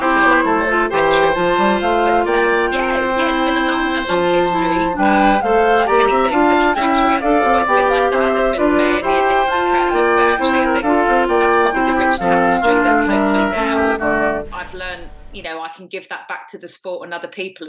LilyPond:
<<
  \new Staff \with { instrumentName = "flute" } { \time 4/4 \tempo 4 = 133 c''2 g''4 a''4 | f''4 g''2.~ | g''4 a''2 g''4 | f''4 ais''4 a''4 g''4 |
f''4 g''8 f''8 e''4 d''4 | g''4 a''4 g''2 | f''4 g''2 f''4~ | f''4 e''2 d''4 | }
  \new Staff \with { instrumentName = "oboe" } { \time 4/4 g'4 a'4 c''2~ | c''4 d''4 c''2~ | c''2. b'4 | c''4 d''8 e''8 f''4 e''4 |
d''2 c''4 b'4 | c''2 d''4 c''8 ais'8 | a'4 d''4 c''8 g'8 a'4 | f'4 ais'4 a'8 g'8 fis'4 | }
  \new Staff \with { instrumentName = "clarinet" } { \time 4/4 e'4. f'8 g'4 f'4~ | f'2. e'4~ | e'4 f'4 e'4 d'4 | a'4 g'4 f'4 e'4 |
a'4 g'2 f'4 | g'4 f'2 e'4 | f'2 e'4 c'4 | d'2 cis'4 a4 | }
  \new Staff \with { instrumentName = "bassoon" } { \time 4/4 c'8 b8 a4 e4 f8 g8 | a4 ais4 c'2~ | c'4 f2 g4 | a4 ais8 c'8 d'4 cis'4 |
d'8 c'8 b4 c'4 d'4 | e'4 f'4 ais4 c'4 | d'8 c'8 ais4 c'4 f4 | ais8 a8 g4 a4 d4 | }
>>